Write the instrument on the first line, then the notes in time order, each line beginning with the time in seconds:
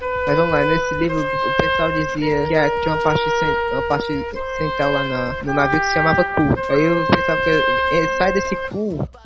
oboe
0.00 B4
1.08 C5
2.21 A#4
4.34 C5
5.46 G4
6.55 C5